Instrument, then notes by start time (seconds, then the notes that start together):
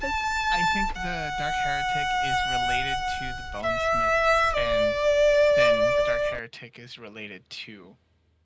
violin
0.00 A5
0.95 F#5
3.62 E5
4.53 D5